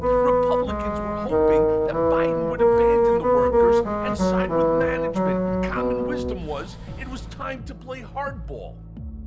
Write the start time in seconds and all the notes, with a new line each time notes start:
0.00 B3
0.66 G#3
1.29 D#3
1.91 E3
2.57 A#3
3.21 B3
3.51 A#3
3.84 G#3
4.17 F#3
4.48 E3
5.14 F#3
5.72 B2